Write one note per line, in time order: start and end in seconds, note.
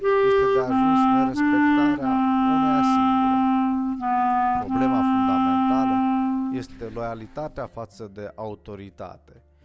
0.00 0.65 G4
0.65 1.31 C4
1.32 1.98 D4
1.99 3.97 C4
3.97 4.64 B3
4.65 6.65 C4